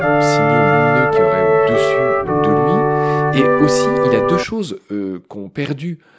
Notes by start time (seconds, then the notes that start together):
0.00 D3 A4 D5 F5
1.10 A3 C#5 E5
1.71 G4
2.25 D3 F#4 A4 D5
3.34 B3 G4 B4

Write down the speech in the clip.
signaux lumineux qui auraient au-dessus de lui. Et aussi, il a deux choses euh, qu'ont perdu